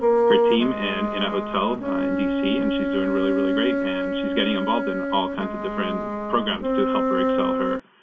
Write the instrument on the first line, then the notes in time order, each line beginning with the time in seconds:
bassoon
0.00 A#3
0.58 G#3
1.78 C#4
5.37 G#3
6.61 C4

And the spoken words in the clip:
her team in, in a hotel uh, in DC, and she's doing really really great. And she's getting involved in all kinds of different programs to help her excel her